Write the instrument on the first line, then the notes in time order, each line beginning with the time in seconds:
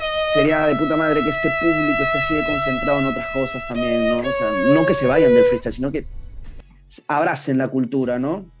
violin
0.00 D#5
0.48 E5
3.74 D#5
4.23 C#5
5.13 B4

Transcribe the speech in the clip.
sería de puta madre que este público esté así de concentrado en otras cosas también, ¿no? O sea, no que se vayan del freestyle, sino que abracen la cultura, ¿no?